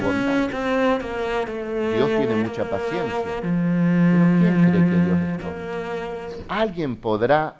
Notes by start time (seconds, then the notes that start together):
0.00 C#4
0.51 C4
1.00 A#3
1.47 A3
2.45 A#3
3.42 F3
5.40 A#3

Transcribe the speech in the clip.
bondad. Dios tiene mucha paciencia, pero ¿quién cree que Dios es tonto? ¿Alguien podrá